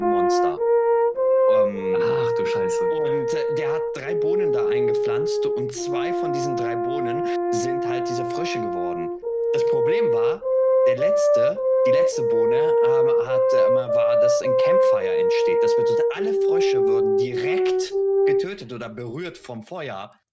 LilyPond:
\new Staff \with { instrumentName = "horn" } { \time 4/4 \tempo 4 = 104 f'4 ais'4 c''4 ais'4~ | ais'2. gis'4~ | gis'2 f'2~ | f'1 |
ais'2 c''4 d''4 | c''4 ais'2 c''4 | d''4 c''4 ais'2 | g'2 fis'4 g'4 | }